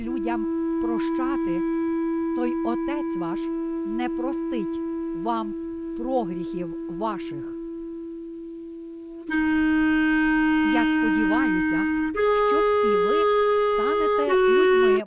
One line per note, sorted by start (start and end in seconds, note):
0.01 9.28 E4
9.28 12.14 D#4
12.14 14.27 G#4
14.27 14.98 F#4